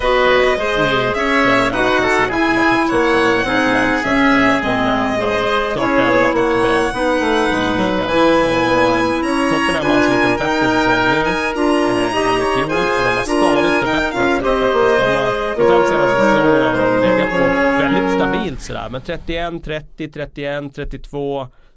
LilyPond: <<
  \new Staff \with { instrumentName = "violin" } { \time 4/4 \tempo 4 = 104 dis''2 e''4 fis''4 | gis''4 fis''2 e''4 | dis''2 cis''4 fis''4~ | fis''2 gis''2 |
ais''4 gis''4 g''4. gis''8 | ais''2 gis''4 ais''8 gis''8 | g''8 f''8 dis''2 cis''4~ | cis''4 c''4 cis''4 ais'4 | }
  \new Staff \with { instrumentName = "oboe" } { \time 4/4 b'4 c''4 cis''4 b'8 a'8 | gis'4 cis''4 gis'2~ | gis'4 c''4 gis'4 cis''4 | b'1 |
cis''4 b'8 ais'2~ ais'8~ | ais'4 dis''8 cis''8 c''4 ais'4~ | ais'4 c''2 ais'4~ | ais'4. gis'2 fis'8 | }
  \new Staff \with { instrumentName = "clarinet" } { \time 4/4 fis'4 gis'2 fis'4 | e'2 dis'4 cis'4 | c'4 gis'4 e'2 | dis'2 e'2~ |
e'4 f'4 dis'2 | f'4 g'4 gis'4 f'4 | dis'8 f'8 g'4 gis'4 f'4 | dis'2 cis'2 | }
  \new Staff \with { instrumentName = "bassoon" } { \time 4/4 b4 gis4 cis'4 dis'4 | e'4 ais4 c'4 cis'4 | gis2 cis'8 b8 ais4 | b8 a8 gis8 fis8 e4 b4 |
cis'4 d'4 dis'2 | d'4 dis'4 f'4 d'4 | dis'8 cis'8 c'8 ais8 gis4 ais8 gis8 | g8 dis8 gis8 fis8 f8 cis8 fis4 | }
>>